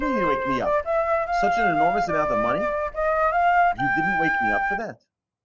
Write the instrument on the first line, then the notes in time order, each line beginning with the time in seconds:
flute
0.00 C5
0.62 D5
0.84 E5
1.26 F5
2.07 D5
2.94 D#5
3.32 F5
3.77 G5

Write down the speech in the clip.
mean you wake me up? Such an enormous amount of money? You didn't wake me up for that."